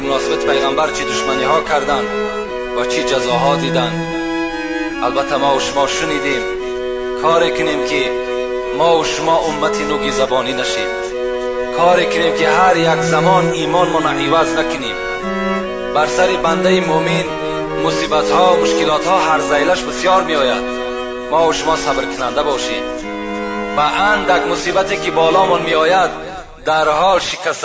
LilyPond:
<<
  \new Staff \with { instrumentName = "violin" } { \time 4/4 \tempo 4 = 73 cis''4 fis''4 e''4 dis''4 | gis''2. fis''4 | dis''2.~ dis''8 e''8~ | e''8 fis''4 dis''4. e''8 fis''8~ |
fis''8 gis''4. fis''8 e''8 dis''4 | cis''4 dis''8 cis''8 b'4 cis''4 | dis''2 fis''4 dis''4 | f''2 dis''2 | }
  \new Staff \with { instrumentName = "violin" } { \time 4/4 gis'4 cis''4 b'2~ | b'2 cis''2 | b'1~ | b'8 cis''4 b'2~ b'8~ |
b'4 e''8 dis''8 cis''4. b'8 | ais'2 gis'4 fis'4~ | fis'1 | b'4 ais'8 gis'8 g'2 | }
  \new Staff \with { instrumentName = "viola" } { \time 4/4 f'4 fis'4 gis'4 fis'4 | e'2. fis'4~ | fis'2.~ fis'8 gis'8~ | gis'8 fis'2 gis'4 fis'8~ |
fis'4 e'4 fis'2~ | fis'4 g'4 dis'8 e'8 dis'8 cis'8 | b2 cis'4 dis'4~ | dis'4 d'4 ais2 | }
  \new Staff \with { instrumentName = "cello" } { \time 4/4 b4 a4 gis4 b4 | e4 e'8 dis'8 cis'8 b8 ais4 | b2~ b8 ais4 gis8~ | gis8 ais4 b4 gis4 e8~ |
e8 dis8 cis8 b8 ais8 g8 b4 | fis8 e8 dis4 gis4 ais4 | b2 ais4 b4 | gis4 ais4 dis2 | }
>>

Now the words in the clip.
مناسبت پیغمبر چی دشمنی ها کردند و چی جزاها دیدند البته ما و شما شنیدیم کار کنیم که ما و شما امتی نوگی زبانی نشیم. کار کنیم که هر یک زمان ایمان ما عوض نکنیم. بر سر بنده مؤمن مصیبت ها مشکلات ها هر زیلش بسیار می آید ما و شما صبر کننده باشیم. به اندک مصیبتی که بالامون می آید در حال شکست